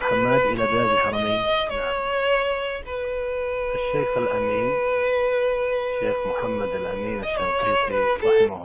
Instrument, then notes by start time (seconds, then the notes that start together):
violin
0.00 B4
0.57 C#5
1.12 D#5
1.69 C#5
2.86 B4
7.22 D#5
7.36 C#5
7.90 B4
8.21 A4